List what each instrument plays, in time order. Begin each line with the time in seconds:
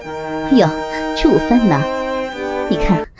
0.00 cello D#3, horn D#4, saxophone A#4, violin G5
0.78 cello D#4
1.55 cello C4, saxophone C5
2.32 cello B3, horn D4, saxophone G4
2.67 cello A3, saxophone A4